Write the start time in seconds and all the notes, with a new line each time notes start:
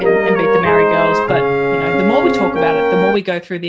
0.00 G3 A#3 A#4 D#5
0.34 C#5
0.64 G#3 D#4 G#4 C5
1.27 C#3 C#4 F5
1.91 C#4
2.22 C4
2.54 A#3 A#4 G5